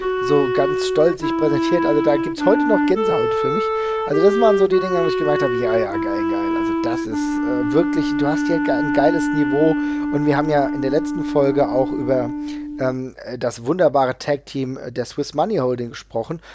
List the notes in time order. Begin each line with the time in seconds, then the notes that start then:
0.00 F#4
1.19 E4
2.36 D4
2.93 A4
4.10 G4
4.69 F#4
5.89 E4
7.08 D4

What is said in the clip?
so ganz stolz sich präsentiert. Also da gibt's heute noch Gänsehaut für mich. Also das waren so die Dinge, wo ich gemerkt habe, ja, ja, geil, geil. Also das ist äh, wirklich, du hast hier ein geiles Niveau und wir haben ja in der letzten Folge auch über ähm, das wunderbare Tag-Team der Swiss Money Holding gesprochen.